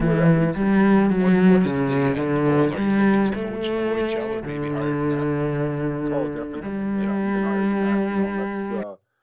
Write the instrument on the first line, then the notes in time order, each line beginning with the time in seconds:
cello
0.00 E3
0.55 G3
1.10 F#3
1.64 C#3
2.16 D3
2.76 G3
3.35 A3
4.42 D3
6.62 G3